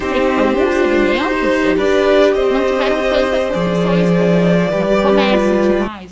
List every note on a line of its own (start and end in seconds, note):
0.00 0.57 C4
0.00 0.58 D#4
0.00 1.16 G4
0.00 1.76 C5
0.57 1.16 D4
0.57 1.21 F4
1.16 1.76 D#4
1.16 3.52 G4
1.16 1.75 C5
1.76 2.34 D4
1.76 2.35 B4
1.76 2.33 D5
2.33 3.52 C4
2.33 4.70 C5
2.33 3.51 D#5
3.52 4.72 F3
3.52 4.70 G#4
3.52 5.88 D5
4.70 5.88 G3
4.70 5.29 G4
4.70 5.87 B4
5.29 5.88 F4